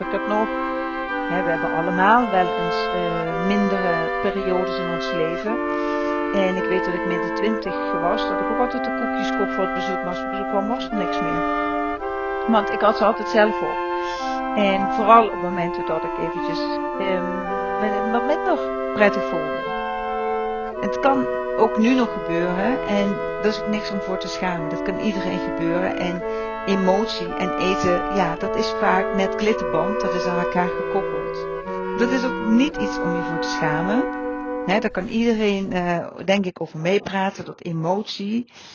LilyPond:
<<
  \new Staff \with { instrumentName = "flute" } { \time 4/4 \tempo 4 = 55 c''4 g''4 f''2 | e''4 d''4 c''4 d''4 | e''2 f''4 g''4 | a''4 g''4 a''2 |
g''4 e''4 fis''4 dis''4 | e''1~ | e''4 fis''4 e''4 d''4 | cis''2 b'2 | }
  \new Staff \with { instrumentName = "oboe" } { \time 4/4 g'2 c''4 d''4 | c''4 a'2 g'4~ | g'2 d''4 c''4~ | c''2. d''4~ |
d''4 c''2 b'4~ | b'2. a'8 b'8 | cis''4 d''4 cis''4 b'4~ | b'4 ais'4 fis'2 | }
  \new Staff \with { instrumentName = "clarinet" } { \time 4/4 e'4 d'4 a'4 g'4~ | g'4 f'4 e'4 d'4 | c'2 gis'4 g'4 | f'4 c'4 f'2 |
g'2 a'4 fis'4 | gis'2~ gis'8 fis'8 e'4 | a'2~ a'8 g'8 fis'4 | g'4 fis'8 e'8 d'2 | }
  \new Staff \with { instrumentName = "bassoon" } { \time 4/4 c'4 b4 a4 b4 | c'4 d'4 a4 b4 | c'2 d'4 e'4 | f'4 e'4 f'8 e'8 d'8 c'8 |
b4 c'4 a4 b4 | e2 e'8 d'8 cis'4 | a4 d'4 a4 b4 | e4 fis4 b2 | }
>>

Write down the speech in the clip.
ik het nog. We hebben allemaal wel eens uh, mindere periodes in ons leven. En ik weet dat ik midden twintig was, dat ik ook altijd de koekjes kocht voor het bezoek. Maar als het bezoek kwam, was er niks meer. Want ik had ze altijd zelf op. En vooral op momenten dat ik eventjes um, me wat minder prettig voelde. Het kan ook nu nog gebeuren en dat is ook niks om voor te schamen. Dat kan iedereen gebeuren. En emotie en eten, ja, dat is vaak net klittenband, dat is aan elkaar gekoppeld. Dat is ook niet iets om je voor te schamen. He, daar kan iedereen, uh, denk ik, over meepraten dat emotie